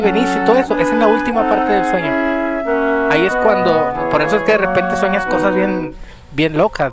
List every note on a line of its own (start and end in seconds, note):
0.00 0.67 F#3
0.00 0.65 C#4
0.00 0.65 A4
0.00 0.65 F#5
0.65 1.33 B3
0.65 1.30 D4
0.65 1.33 B4
0.65 1.31 G#5
1.31 1.98 C4
1.31 1.98 D#4
1.31 1.65 A4
1.31 1.96 F#5
1.65 2.63 G#4
1.98 2.63 C#4
1.98 2.62 E4
1.98 3.26 E5
2.62 3.27 A#3
2.62 3.27 C#4
2.62 3.94 F#4
3.26 3.93 B3
3.26 4.22 B3
3.26 3.91 D#5
3.93 4.59 E3
3.93 4.59 G#4
3.93 5.25 C#5
4.22 4.38 A#3
4.43 4.60 G#3
4.59 5.23 F#3
4.59 5.25 A#3
4.59 5.89 F#4
5.23 5.88 B2
5.23 5.90 D#4
5.23 5.90 B4